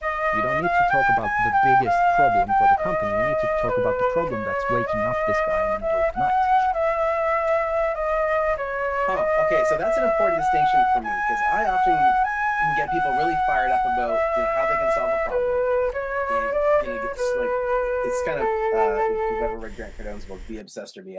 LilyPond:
\new Staff \with { instrumentName = "flute" } { \time 4/4 \tempo 4 = 98 dis''4 f''8 g''8 gis''8 g''8 f''4 | g''8 dis''4. b'4 cis''4 | dis''4. e''8 fis''4 e''4~ | e''4 dis''4 cis''4 dis''4 |
e''4 fis''4 gis''4 fis''4 | gis''4 fis''2 e''4~ | e''4 b'4 cis''4 d''8 cis''8 | b'2 a'2 | }